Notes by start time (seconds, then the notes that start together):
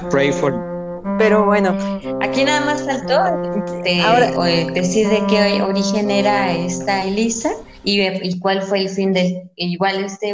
0.00 F3
1.03 G3
2.01 C3
3.01 F3
4.02 C3
5.01 G3
6.01 C3